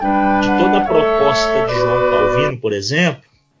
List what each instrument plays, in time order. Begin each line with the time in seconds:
0.00 bassoon G3, clarinet D4, oboe B4, flute G5
0.45 flute F#5
0.84 bassoon A3, clarinet A4, oboe C#5, flute E5
1.67 bassoon B3, clarinet F#4, oboe B4, flute D5